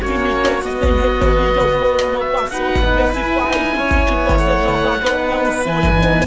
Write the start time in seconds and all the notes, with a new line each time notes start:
0.00 A#3 C#4 F#4 C#5
0.62 B3 D#5
2.20 E5
2.50 D#4 F#4 B4 F#5
2.81 B3 D#4
3.12 E4 G#5
3.47 D#4
3.76 C#4 C#5
4.09 B3
4.38 A3 F#5
5.01 B3 D#4 B4
5.63 E3 E4 G#5
5.94 D#4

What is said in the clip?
crime desses, nem rebelião por uma passou. Nesse país do futebol, ser jogador é um sonho. Como